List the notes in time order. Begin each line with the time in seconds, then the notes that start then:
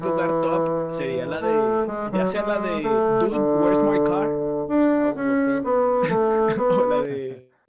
0.00 E3
1.40 A3
1.86 G#3
2.11 F#3
2.33 G#3
2.82 A3
3.29 D3
4.67 D4
5.15 C#4
5.64 B3
6.08 A3
6.56 B3